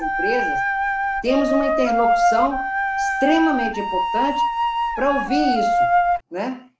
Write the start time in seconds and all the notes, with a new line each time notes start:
0.00 G5
1.25 D#5
1.85 F5
2.50 G5
3.73 A#5
4.95 G#5
5.27 F#5
5.55 F5